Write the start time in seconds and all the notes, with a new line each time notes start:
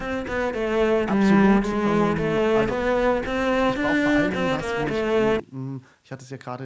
0.00 C4
0.27 B3
0.54 A3
1.09 G3
1.62 G#3
2.17 A3
2.68 B3
3.26 C4
3.76 D4
4.34 C4
4.59 A#3
4.89 A3